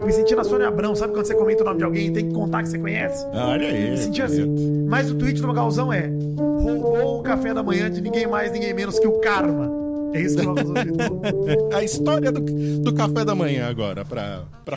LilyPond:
\new Staff \with { instrumentName = "tuba" } { \time 4/4 \tempo 4 = 141 a4 gis2 a4 | e2. cis'4 | d'2 d2~ | d2. d'4 |
ais4 c'4 f4 ais4~ | ais4 a4 d'2 | d4. e8 fis8 g8 a4 | d1 | }